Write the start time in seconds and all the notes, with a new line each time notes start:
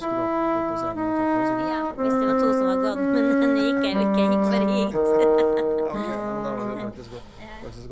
0.00 E4
0.95 D#4
1.97 C4
2.92 C#4
3.92 G3
4.91 D#3
5.92 G#3